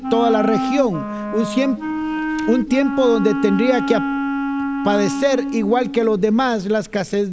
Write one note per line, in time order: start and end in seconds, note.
0.00 0.88 C4
0.88 1.76 G#3
1.76 2.65 D#4
2.66 6.18 C#4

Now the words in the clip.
toda la región, un, un tiempo donde tendría que padecer igual que los demás la escasez